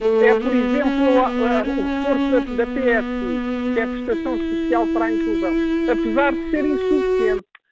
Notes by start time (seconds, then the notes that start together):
0.00 A3
0.40 B3
0.82 C#4
1.23 B3
1.63 C#4
2.45 B3
4.11 E4
6.56 F#4